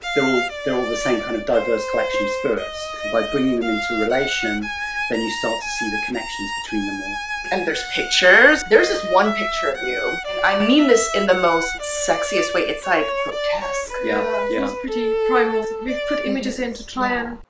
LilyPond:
\new Staff \with { instrumentName = "violin" } { \time 4/4 \tempo 4 = 117 f''4 d''2 c''4~ | c''4 dis''2 f''4 | fis''4 gis''4 ais''4 gis''4 | ais''4 gis''2 fis''4~ |
fis''4 dis''4 e''4 fis''4 | d''4 e''4 fis''4 d''4~ | d''4 cis''4 d''8 cis''8 b'4~ | b'4 a'2 d''4 | }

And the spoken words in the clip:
they're all they're all the same kind of diverse collection of spirits. By bringing them into relation, then you start to see the connections between them all. And there's pictures. There's this one picture of you, and I mean this in the most sexiest way. It's like grotesque. Yeah, yeah. yeah. it was pretty primal. We've put images in to try yeah. and